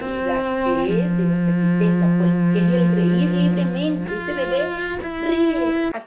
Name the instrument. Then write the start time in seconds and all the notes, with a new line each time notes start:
cello
0.00 C4
0.88 F3
4.07 F4
5.02 E4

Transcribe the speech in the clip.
vida, que es de nuestra existencia, pues que es el reír libremente. Ese bebé ríe a